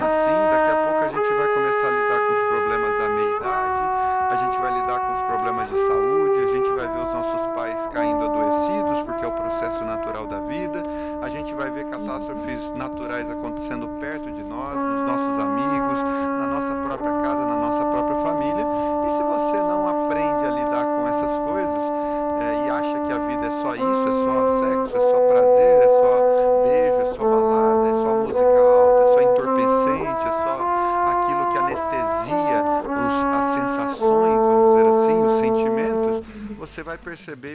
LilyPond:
\new Staff \with { instrumentName = "trombone" } { \time 4/4 \tempo 4 = 53 dis'4 gis'2 fis'4~ | fis'4 g'4 e'4 d'4 | e'4 d'2.~ | d'4 cis'2 d'4~ |
d'1~ | d'4 c'4 b2 | a4 b4 c'8 e'8 f'4 | e'8 d'8 cis'4 a2 | }